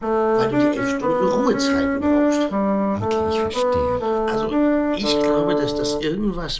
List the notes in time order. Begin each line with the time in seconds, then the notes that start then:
0.01 A3
0.51 D4
0.75 C#4
1.00 B3
1.51 C#4
2.00 D4
2.50 G3
2.99 A3
3.53 B3
3.99 A3
4.49 D4
5.01 D3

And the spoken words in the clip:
Weil du die elf Stunden Ruhezeiten brauchst. Okay, ich verstehe. Also ich glaube, dass das irgendwas